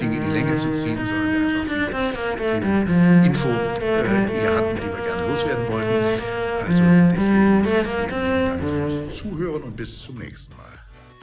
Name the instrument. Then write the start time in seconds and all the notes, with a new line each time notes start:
cello
0.00 D#3
0.95 D#4
1.67 D4
1.92 C4
2.14 A#3
2.38 A3
2.63 G3
2.87 F3
3.35 A#3
3.81 A3
4.07 G3
4.27 A3
4.79 A#3
5.72 A3
6.18 A#3
6.67 F3
7.16 G3
7.64 A3
7.84 A#3
8.10 C4
8.60 D3